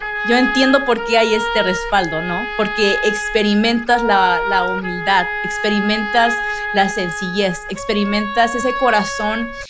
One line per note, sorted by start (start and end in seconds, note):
0.00 0.96 G#4
0.96 1.93 A#4
1.93 3.86 G#4
3.88 4.82 A#4
4.82 7.72 G#4
7.75 9.66 C#5